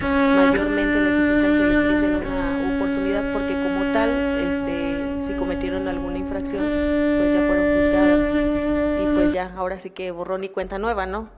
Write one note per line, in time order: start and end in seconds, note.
0.01 0.56 C#4
0.56 2.21 D4
2.24 6.59 C#4
6.59 9.34 D4